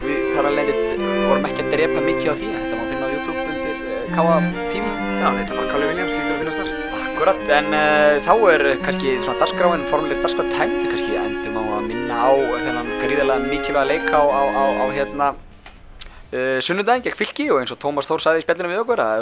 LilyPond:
<<
  \new Staff \with { instrumentName = "violin" } { \time 4/4 \tempo 4 = 126 c''2 d''4 c''4~ | c''4 g''2.~ | g''8 a''8 g''8 f''2 dis''8~ | dis''8 f''4 g''2 gis''8~ |
gis''2~ gis''8 ais''4.~ | ais''8 gis''2.~ gis''8~ | gis''4 ais''4 fis''4 gis''4 | f''4 g''4 gis''2 | }
  \new Staff \with { instrumentName = "violin" } { \time 4/4 g'4 a'4 b'4 g'4~ | g'4 c''2.~ | c''4. ais'4 b'4 g'8 | dis'8 ais'2 c''4.~ |
c''4. cis''2~ cis''8~ | cis''1~ | cis''8 b'8 ais'2 gis'4~ | gis'4 ais'4 c''2 | }
  \new Staff \with { instrumentName = "viola" } { \time 4/4 e'4. f'4. e'4~ | e'1~ | e'8 dis'4 d'2 dis'8 | gis'8 d'4 dis'2~ dis'8~ |
dis'4. f'4 fis'4.~ | fis'8 f'2.~ f'8~ | f'2 dis'2 | cis'2 dis'2 | }
  \new Staff \with { instrumentName = "cello" } { \time 4/4 c'8 b8 a4 g4 c4~ | c4 c'2.~ | c'8 f4 ais8 gis8 g4 c'8~ | c'8 ais4 dis'8 d'8 c'8 ais8 gis8~ |
gis4. cis'4 fis8 gis8 ais8 | fis8 cis'2.~ cis'8~ | cis'4 d'4 dis'4 c'4 | cis'4 ais4 gis2 | }
>>